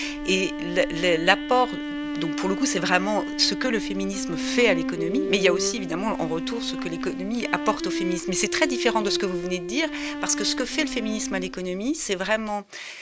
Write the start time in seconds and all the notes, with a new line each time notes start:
0.00 D4
4.11 C4
4.94 G3
5.74 C4
7.41 D4
7.79 E4
8.22 F4
9.84 D4
10.70 C4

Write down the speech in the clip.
Et l'apport, donc pour le coup, c'est vraiment ce que le féminisme fait à l'économie, mais il y a aussi évidemment en retour ce que l'économie apporte au féminisme. Mais c'est très différent de ce que vous venez de dire, parce que ce que fait le féminisme à l'économie, c'est vraiment